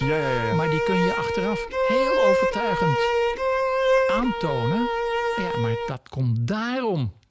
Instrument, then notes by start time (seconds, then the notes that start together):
violin
0.00 A#4
1.71 C5
2.51 A#4
3.37 C5
4.23 A#4